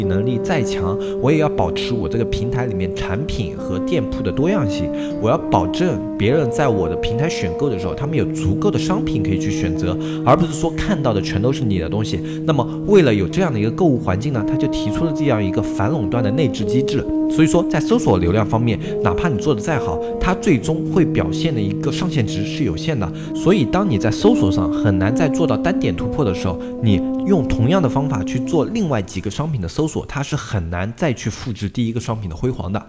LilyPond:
\new Staff \with { instrumentName = "tuba" } { \time 4/4 \tempo 4 = 67 g1 | c'4 d'4 dis'4 ais4~ | ais4 dis2.~ | dis1 |
dis'2 c'8 gis8 dis'4 | dis4 gis4 ais4 dis4~ | dis2 dis'4 d'4 | c'4 b4 c'2 | }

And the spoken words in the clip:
能力再强，我也要保持我这个平台里面产品和店铺的多样性。我要保证别人在我的平台选购的时候，他们有足够的商品可以去选择，而不是说看到的全都是你的东西。那么，为了有这样的一个购物环境呢，他就提出了这样一个反垄断的内置机制。所以说，在搜索流量方面，哪怕你做的再好，它最终会表现的一个上限值是有限的。所以，当你在搜索上很难再做到单点突破的时候，你用同样的方法去做另外几个商品的搜索，它是很难再去复制第一个商品的辉煌的。